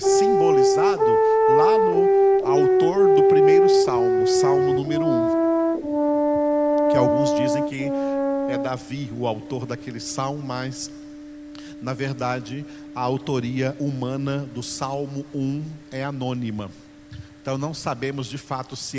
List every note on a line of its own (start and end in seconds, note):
0.01 0.97 G4
0.97 1.93 A4
1.93 2.41 G4
2.43 2.91 F#4
2.91 3.85 G4
3.85 4.82 F#4
4.83 5.80 E4
5.82 7.75 D4
7.78 8.72 C#4
8.72 18.87 D4